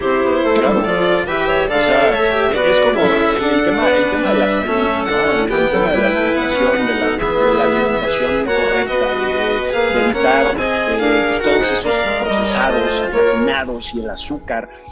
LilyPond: <<
  \new Staff \with { instrumentName = "violin" } { \time 4/4 \tempo 4 = 142 c''2 d''4 e''4 | f''4 e''4 d''4 e''4 | fis''2 e''2 | fis''4 g''2 fis''4~ |
fis''4 e''2. | fis''4 dis''2 f''4 | fis''4 gis''4 f''4 fis''4 | f''4 dis''2 cis''4 | }
  \new Staff \with { instrumentName = "clarinet" } { \time 4/4 g'4 a'2 b'8 cis''8 | d''4 cis''4 b'4 a'4~ | a'4 b'2 a'4~ | a'4 g'8 a'8 b'2~ |
b'8 a'8 gis'2 b'4 | cis''4 b'2. | cis''4 dis''4 ais'4. c''8 | d''4 dis''8 cis''8 c''4 ais'4 | }
  \new Staff \with { instrumentName = "cello" } { \time 4/4 e'2 f'4 g'4 | a'4. g'8 fis'4 e'4 | d'2. cis'4 | d'8 cis'8 b4 e'4. cis'8 |
dis'4 b2 gis'4 | fis'2. gis'4 | cis'4 gis'2 fis'8 gis'8 | ais'2 f'2 | }
  \new Staff \with { instrumentName = "bassoon" } { \time 4/4 c'8 b8 a8 g8 f4 e4 | d4 a4 b4 cis'4 | d'4 b4 g4 a4 | d4 e8 fis8 g8 a8 b4 |
b,4 e2. | ais4 b2 ais8 gis8 | ais4 c'4 d'4 dis'4 | ais8 gis8 g4 a4 ais4 | }
>>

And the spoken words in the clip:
Claro. O sea, e, es como el, tema, el tema de la salud, ¿no? El, tema de la alimentación, de la, de la alimentación correcta, de, evitar eh, pues todos esos procesados y refinados y el azúcar,